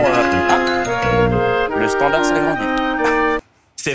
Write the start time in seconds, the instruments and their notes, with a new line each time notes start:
0.00 bassoon C#4, clarinet F4, oboe G#4, flute F5
0.44 bassoon C4
0.85 bassoon A#3, clarinet A#4, oboe C#5
1.30 clarinet G#4, oboe C5
1.67 bassoon D#4, clarinet G4, oboe A#4, flute G5
2.12 bassoon D4, clarinet F4
2.54 bassoon C4, clarinet D#4, oboe D#5
2.97 bassoon A#3, oboe D5